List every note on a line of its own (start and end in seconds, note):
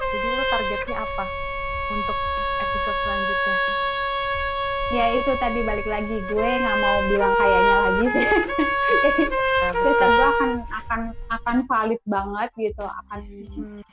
0.00 0.85 C5
0.86 6.36 C#5
6.36 7.19 C5
7.19 8.04 A#4
8.04 8.47 G#4
8.47 9.30 C#5
9.30 9.72 C5
9.73 10.58 A#4